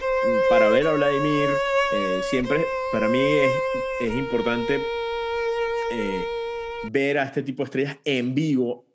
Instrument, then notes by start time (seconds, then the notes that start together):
violin
0.00 C5
0.81 C#5
2.44 C5
4.08 A#4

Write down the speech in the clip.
mm, para ver a Vladimir. Eh, siempre, para mí es, es importante eh, ver a este tipo de estrellas en vivo.